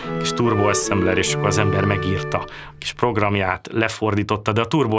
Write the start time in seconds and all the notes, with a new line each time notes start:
0.00 E3 B3 G#4 E5
0.41 F#3 F#4 A4 D5
0.61 G#3
0.83 A3 E4 C#5
1.24 D3 F#4 D5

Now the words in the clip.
kis turbo assembler, és akkor az ember megírta a kis programját, lefordította, de a turbo